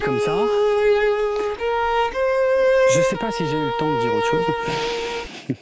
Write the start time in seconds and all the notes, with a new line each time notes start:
0.00 G#4
1.58 A#4
2.13 C5
3.14 A#4